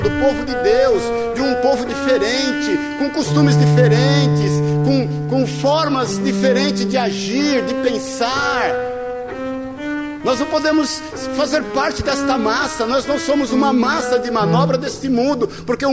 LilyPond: \new Staff \with { instrumentName = "double bass" } { \time 4/4 \tempo 4 = 129 d'4 b4 ais4 b4 | cis'4 d'2 d4~ | d1~ | d4 g2. |
c'2 b2 | c'4 d'4 dis'2 | c'4 gis4 cis'4 dis'4 | e'4 a4 b4 e4 | }